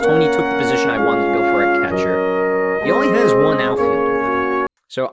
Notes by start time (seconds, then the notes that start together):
0.00 A#3 C#4 A#4 F#5
0.95 G#3 F4 F5
1.89 F#3 A#4 D#5
2.81 G#3 C4 G#4
3.76 A#3 C#4 C#5
4.24 F#4